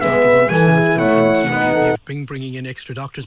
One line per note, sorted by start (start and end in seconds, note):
0.00 0.50 G#3
0.00 0.51 B3
0.00 0.50 B4
0.00 0.48 E5
0.48 0.99 E3
0.48 1.49 E4
0.48 0.73 A4
0.48 0.98 G#5
0.73 0.97 G#4
0.97 1.48 A3
0.97 1.46 C#5
0.97 1.96 F#5
1.49 1.96 B3
1.49 1.96 D#4
1.49 1.73 B4
1.73 1.96 A4